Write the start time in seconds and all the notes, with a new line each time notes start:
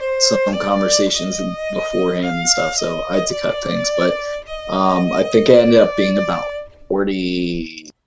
0.00 C5
0.53 D5
1.14 D#5
2.22 F5
2.77 D#5
3.31 D5
4.46 D#5
5.56 D5